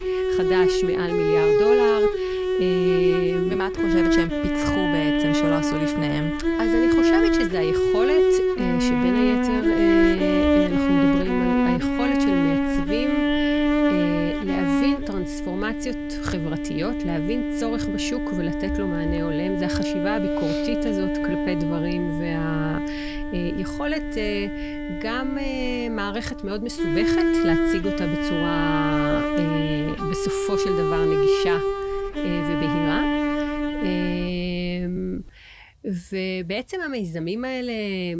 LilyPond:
\new Staff \with { instrumentName = "viola" } { \time 4/4 \tempo 4 = 56 fis'4 gis'4 fis'4. e'8 | d'2 e'4 fis'4 | b4 e'8 d'8 cis'8 b8 cis'4 | d'4. cis'8 d'2~ |
d'1~ | d'1~ | d'4 e'4 d'2 | g'2 d'2 | }